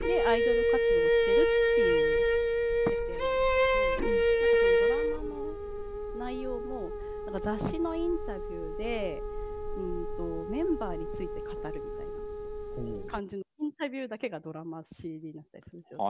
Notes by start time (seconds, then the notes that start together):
0.02 A#4
3.19 C5
4.02 A#4
5.16 G#4